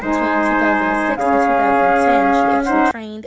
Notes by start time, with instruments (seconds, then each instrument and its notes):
0.00 bassoon G#3, saxophone D#4, trumpet C5, flute G#5
1.16 bassoon C#3, saxophone C#4, trumpet G#4, flute F5
1.75 bassoon C#4
2.63 saxophone D#4, trumpet C5, flute F#5